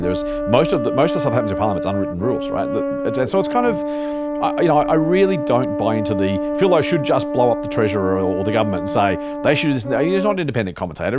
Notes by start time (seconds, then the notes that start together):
0.00 D4
2.18 C#4
3.30 D4
9.82 C#4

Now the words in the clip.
There's most of the most of the stuff happens in parliament's unwritten rules, right? And so it's kind of. I, you know, I really don't buy into the Phil Lowe should just blow up the treasurer or, or the government and say they should do this. He's not an independent commentator.